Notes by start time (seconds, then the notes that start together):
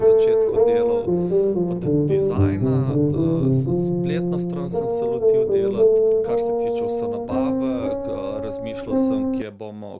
0.00 A3
0.54 A#3
1.06 F3
1.30 G3
1.54 F3
1.84 D3
2.08 G3
2.35 G2
2.60 C3
2.87 D3
3.15 E3
3.39 C3
3.65 F3
4.72 A#3
5.20 A3
5.48 G3
5.76 A3
6.25 A#3
7.29 C4
7.82 C#4
8.90 C4